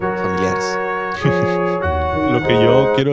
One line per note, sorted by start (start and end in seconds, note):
0.00 1.18 F#3
0.00 1.20 F#4
0.00 1.21 A#4
0.00 1.81 C#5
1.20 1.82 F3
1.20 1.81 G#4
1.20 2.41 C#5
1.81 2.12 D#2
1.81 2.42 F#4
1.81 3.02 F#5
2.12 2.42 D#3
2.41 3.02 G#3
2.41 3.02 D#4
2.41 3.02 C5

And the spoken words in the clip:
familiares. Lo que yo quiero